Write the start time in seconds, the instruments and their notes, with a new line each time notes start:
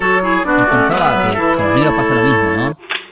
0.00 bassoon F#3, clarinet F#4, oboe A4, flute C#5
0.22 clarinet E4, oboe G#4
0.44 bassoon B3, clarinet D4, oboe F#4, flute D5
0.68 bassoon A3, clarinet C#4
0.89 bassoon G#3, clarinet B3, oboe B4, flute E5
1.13 bassoon F#3
1.34 bassoon E3, clarinet E4, oboe A4
1.57 oboe G#4, flute D5
1.79 bassoon A3, oboe A4, flute C#5